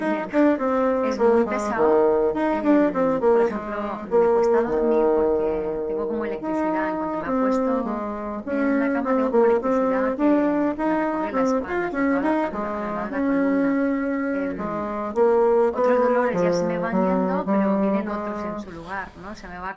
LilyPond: \new Staff \with { instrumentName = "bassoon" } { \time 4/4 \tempo 4 = 103 dis'8 d'8 c'4 ais8 gis8 dis4 | dis'8 d'8 c'8 ais8 gis4 ais4 | dis2. dis'4~ | dis'8 c'4 gis4 cis'4 c'8 |
ais8 c'4 d'4 dis'4 c'8 | f'8 cis'8 dis'8 gis4 cis'4.~ | cis'4 gis4 ais4 b4 | f4 fis4 g4 gis4 | }